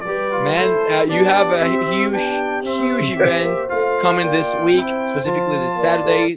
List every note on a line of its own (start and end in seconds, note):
0.00 0.57 G3
0.00 0.58 B4
0.00 0.52 D5
0.06 0.31 G4
0.31 0.55 F4
0.55 1.09 A3
0.55 1.07 E4
0.55 1.04 A4
0.55 1.07 C5
1.04 1.60 B3
1.04 1.60 D4
1.04 3.13 G4
1.04 1.57 D5
1.57 2.11 C4
1.57 2.09 E5
2.11 2.62 B3
2.11 2.63 D4
2.11 2.64 G5
2.62 3.40 C4
2.62 3.16 C4
2.62 3.69 E5
3.16 3.68 G4
3.16 4.20 C5
3.42 3.68 A#3
3.68 4.22 A3
3.68 4.72 F4
3.68 4.21 F5
4.20 4.72 A#3
4.20 4.72 D5
4.20 5.24 G5
4.72 5.24 C4
4.72 5.26 E4
4.72 5.77 C5
5.24 5.75 F3
5.24 6.28 F4
5.24 6.28 A5
5.75 6.01 A#3
5.75 6.28 D5
6.03 6.28 A3